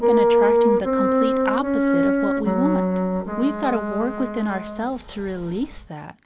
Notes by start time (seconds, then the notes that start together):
0.00 A#3
0.83 C4
1.61 C#4
2.44 F#3
3.25 G#3